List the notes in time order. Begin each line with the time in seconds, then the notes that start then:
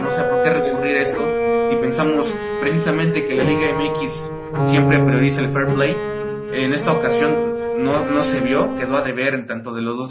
0.00 B3
1.16 A#3
2.28 G#3
3.43 D#3
4.56 C#3
5.69 G#3
6.81 A#3
7.96 C4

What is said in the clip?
No o sea, ¿por qué recurrir a esto? Si pensamos precisamente que la Liga MX siempre prioriza el fair play, en esta ocasión no, no se vio, quedó a deber en tanto de los dos